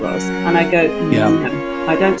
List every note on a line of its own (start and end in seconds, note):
0.00 0.74 F#3
0.00 0.72 C#4
0.00 0.76 A#4
0.00 0.74 F#5
0.77 1.49 G#3
0.77 1.49 C4
0.77 1.13 G#4
0.77 1.45 D#5
1.13 1.49 F#4
1.45 2.18 A#3
1.45 2.18 C#4
1.45 2.18 F4
1.45 2.18 C#5